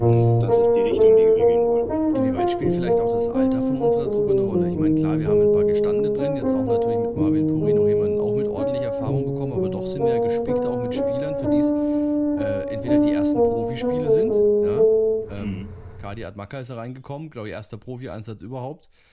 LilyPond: \new Staff \with { instrumentName = "tuba" } { \time 4/4 \tempo 4 = 126 ais,4 ais4 a4 ais4 | dis'8 c'8 f'8 f8 ais4 c'4 | ais8 gis8 g8 f8 dis4 gis4~ | gis4 cis'8 c'8 ais4 dis4 |
gis2 cis'4 cis4 | fis4 ais4 b4 cis'4 | d'2 cis'4 d'4 | ais4 b8 a8 gis4 a4 | }